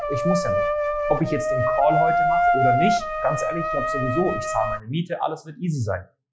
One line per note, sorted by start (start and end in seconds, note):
0.00 1.20 D5
1.22 1.80 D#5
1.80 2.98 F5
2.98 4.78 D#5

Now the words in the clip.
Ich muss ja nicht. Ob ich jetzt den Call heute mache oder nicht, ganz ehrlich, ich habe sowieso, ich zahle meine Miete, alles wird easy sein.